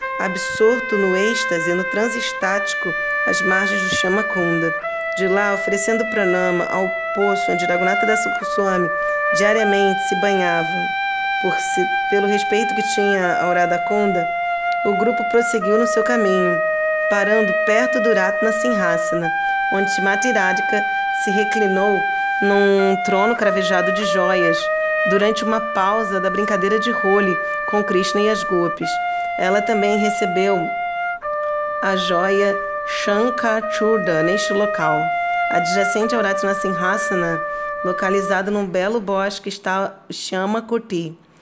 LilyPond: \new Staff \with { instrumentName = "trumpet" } { \time 4/4 \tempo 4 = 50 c''2 d''2 | e''2 f''4 d''4 | g''2. f''4~ | f''4 dis''2. |
g''2. f''8 dis''8 | d''8 dis''8 d''2. | f''2 d''2 | dis''4 f''4 d''2 | }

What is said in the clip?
absorto no êxtase, no transe estático, às margens do Shamakunda. De lá, oferecendo pranama ao poço onde Raghunatha Das Goswami diariamente se banhava, por si, pelo respeito que tinha ao Radhakonda, o grupo prosseguiu no seu caminho, parando perto do Ratna Sinhasana, onde Shimati Radhika se reclinou num trono cravejado de joias, durante uma pausa da brincadeira de role com Krishna e as gopis. Ela também recebeu a joia Shankachurda neste local. Adjacente ao Ratna Sinhasana, localizado num belo bosque, está Chama Kurti.